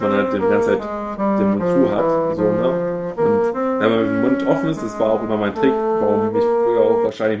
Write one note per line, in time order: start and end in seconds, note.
0.00 0.39 C4
0.39 0.78 A#3
0.78 1.17 G#3
1.17 1.56 G3
1.59 1.95 F3
1.95 2.35 E3
2.36 3.15 F3
3.16 3.53 A#3
3.53 3.93 C4
3.94 4.73 C#4
4.75 5.54 G#3
5.54 6.32 A3
6.32 7.09 A#3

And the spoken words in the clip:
man halt die ganze Zeit den Mund zu hat, so, ne, und wenn man mit dem Mund offen ist, das war auch immer mein Trick, warum mich früher auch wahrscheinlich